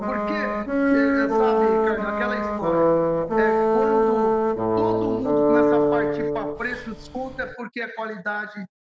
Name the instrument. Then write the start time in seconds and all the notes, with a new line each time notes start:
bassoon
0.00 G#3
0.65 C#4
1.28 A3
1.96 G#3
2.60 E3
3.29 A3
4.55 A2
5.23 D3